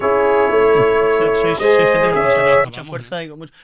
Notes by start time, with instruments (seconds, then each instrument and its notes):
0.00 tuba C#4, trombone E4, horn G#4, trumpet C#5
0.50 tuba A3, horn C#5
1.58 tuba G#3, trombone G#4, horn C5, trumpet D#5
2.14 tuba C#4, horn C#5, trumpet E5